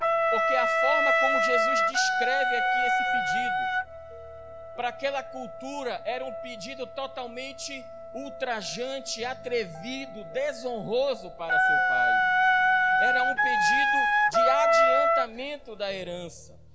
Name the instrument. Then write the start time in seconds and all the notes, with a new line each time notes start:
trumpet
0.00 E5
1.93 F#5
3.84 E5
11.48 F#5
13.36 G#5
14.33 E5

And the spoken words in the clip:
porque a forma como Jesus descreve aqui esse pedido, para aquela cultura era um pedido totalmente ultrajante, atrevido, desonroso para seu pai. Era um pedido de adiantamento da herança.